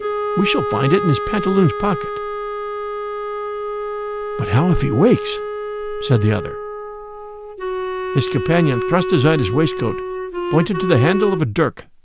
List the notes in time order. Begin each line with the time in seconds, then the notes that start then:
0.00 G#4
7.57 F#4
10.32 F4
10.71 F#4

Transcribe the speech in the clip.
we shall find it in his pantaloons pocket. But how if he wakes? said the other. His companion thrust aside his waistcoat, pointed to the handle of a dirk,